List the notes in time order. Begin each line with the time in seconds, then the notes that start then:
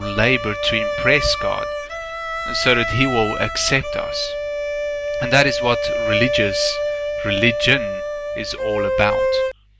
0.00 D5
1.89 E5
3.82 D5
8.57 C5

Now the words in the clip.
labor to impress God so that he will accept us. And that is what religious religion is all about.